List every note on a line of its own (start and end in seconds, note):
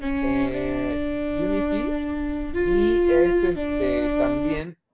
0.00 0.51 C#4
0.51 2.54 D4
2.54 3.55 F4
3.55 4.57 D4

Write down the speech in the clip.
eh, Unity, y es este también